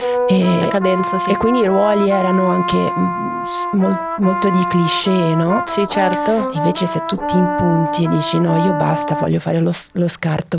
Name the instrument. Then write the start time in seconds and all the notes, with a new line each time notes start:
trombone
0.00 B3
0.41 E4
0.81 F4
1.67 E4
2.09 F4
3.79 E4
4.22 F4
5.04 E4
5.48 F4
5.67 E4
5.93 D4
6.36 C4
6.54 D4
6.74 E4
7.19 D4
8.03 E4
8.46 D4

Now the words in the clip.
e, la cadenza, sì. e quindi i ruoli erano anche mm, mol- molto di cliché, no? Sì, certo. Invece se tu ti impunti e dici no, io basta, voglio fare lo, lo scarto,